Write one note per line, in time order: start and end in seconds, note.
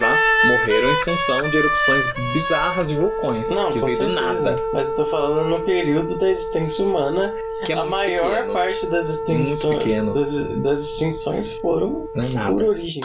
0.00 0.69 A4
0.69 1.04 B4
1.06 1.42 C#5
1.42 2.14 D5
2.14 2.85 C#5
2.85 12.85 A4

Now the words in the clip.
lá, morreram em função de erupções bizarras de vulcões Não, que com veio do certeza. nada. Mas eu tô falando no período da existência humana. É a maior pequeno. parte das extinções, das, das extinções foram é por origem